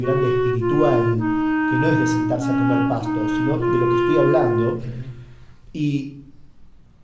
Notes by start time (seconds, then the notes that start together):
0.00 F#4
0.58 F4
1.17 D#4
2.36 C#4
3.01 D#4
3.58 F4